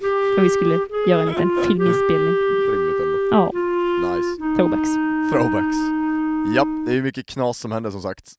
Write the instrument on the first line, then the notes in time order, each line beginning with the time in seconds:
clarinet
0.00 G4
0.89 G#4
1.32 F4
1.76 G4
3.51 F4
4.37 D#4